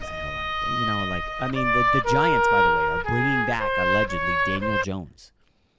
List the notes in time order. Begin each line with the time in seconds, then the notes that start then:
0.00 D#5
1.54 D5
2.04 A#4
3.04 G#4
3.59 C5
4.08 C#5
4.60 C5